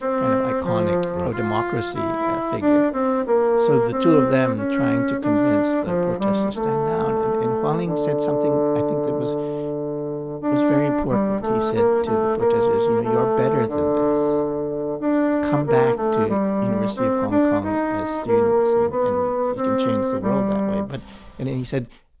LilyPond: \new Staff \with { instrumentName = "bassoon" } { \time 4/4 \tempo 4 = 92 c'4 f4 f'4 e'4 | d'8 c'8 ais4 c'4 cis'4 | d'4 f8 g8 a2 | d1 |
d'4 g8 a8 ais8 a8 ais4 | a4 d2 d'4 | ais8 a8 g4 c'8 d'8 dis'4 | ais4 b4 c'4 g4 | }